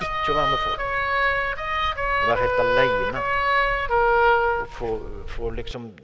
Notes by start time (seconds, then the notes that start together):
0.00 D#5
0.78 C#5
1.56 D#5
1.96 C#5
2.34 B4
3.15 C#5
3.89 A#4